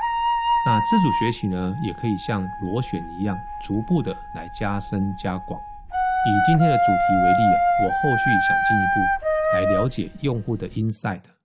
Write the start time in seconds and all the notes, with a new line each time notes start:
0.00 A#5
1.31 G#5
5.90 F#5
6.58 F5
7.87 G5
9.21 D#5